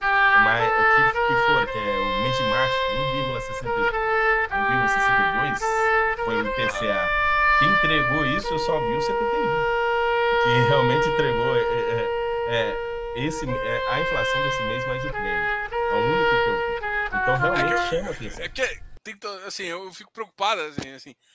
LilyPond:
\new Staff \with { instrumentName = "oboe" } { \time 4/4 \tempo 4 = 107 g'4 a'4 ais'4 c''4~ | c''2~ c''8 ais'8 a'4 | g'2 a'4 ais'8 c''8 | d''2. ais'4~ |
ais'1~ | ais'1 | c''2. gis'4 | ais'2 gis'8 fis'8 f'4 | }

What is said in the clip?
mais que, que foram, que é o mês de março, 1,62 foi o IPCA. Ah, Quem entregou isso, eu só vi o CPTI, que realmente entregou é, é, é, esse, é, a inflação desse mês mais o prêmio. É o único que eu vi. Então, realmente é que, chama atenção. É que, tem, assim, eu fico preocupado, assim, assim